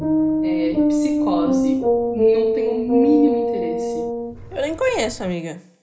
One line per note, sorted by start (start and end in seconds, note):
0.00 0.71 D#4
0.73 1.44 D4
1.44 1.80 C4
1.82 2.16 A#3
2.16 2.87 A3
2.88 4.31 A#3